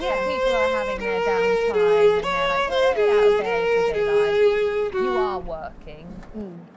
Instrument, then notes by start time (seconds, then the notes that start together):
violin
0.00 C5
0.99 A#4
1.73 G#4
2.22 C#5
2.70 C5
2.95 G#4
3.44 A#4
3.93 G#4
4.92 F#4